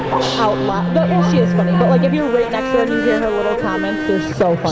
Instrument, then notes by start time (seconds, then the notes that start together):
cello
0.00 C3
0.74 F3
2.18 A#3
2.52 C4
2.87 D4
3.23 A#3
3.59 D#4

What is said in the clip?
out loud. but- Well, she is funny, but like if you're right next to her and you hear her little comments, they're so funny.